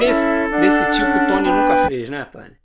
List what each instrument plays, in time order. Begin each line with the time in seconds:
0.00 bassoon C#4, clarinet E4, oboe A4, flute E5
0.50 bassoon D4, clarinet D4, flute F#5
0.98 bassoon C#4
1.42 bassoon B3, oboe B4, flute G5